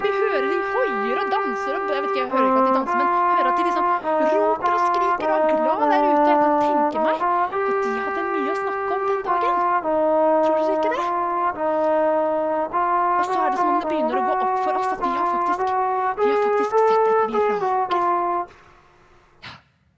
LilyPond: \new Staff \with { instrumentName = "trombone" } { \time 4/4 \tempo 4 = 104 g'1 | c'4 f'2 dis'4 | f'4 dis'4 d'2 | dis'8 f'8 g'2. |
f'4 dis'2 f'4 | dis'2 f'4 fis'8 f'8 | dis'8 fis'4. f'4 fis'4 | gis'4 a'4 gis'8 fis'8 f'4 | }